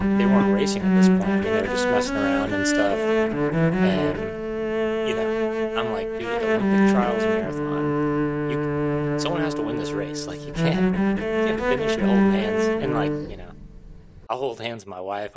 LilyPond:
\new Staff \with { instrumentName = "cello" } { \time 4/4 \tempo 4 = 145 g2 fis4 g8 a8 | b4 cis'4 d'4 a4 | d8 e8 fis8 d8 a2~ | a2. ais8 a8 |
g4 a4 d2~ | d1~ | d4. e8 fis8 g8 a4 | b8 a8 g4 a4 d4 | }